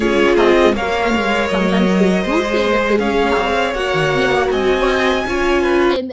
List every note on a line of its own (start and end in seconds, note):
0.00 0.36 C#4
0.00 0.75 F4
0.00 0.74 G#4
0.00 0.35 C#5
0.36 0.73 C4
0.36 0.74 D#5
0.73 1.10 A#3
0.73 2.27 A#4
0.73 2.22 C#5
0.73 1.48 F5
1.16 1.50 G#3
1.48 2.24 F#3
1.48 2.98 D#5
2.22 2.98 G#3
2.22 3.74 G#4
2.22 2.97 C5
2.98 3.36 C#4
2.98 4.50 C#5
2.98 3.74 F5
3.36 3.74 C4
3.74 4.49 A#3
3.74 5.24 F#4
3.74 4.49 F#5
4.49 5.24 C4
4.49 5.26 D#5
4.49 5.96 G#5
5.25 5.96 C#4
5.25 5.96 F4
5.25 5.62 C#5
5.62 5.96 B4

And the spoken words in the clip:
need help in this. I mean, sometimes they do say that they need help, Mm-hmm. you know but and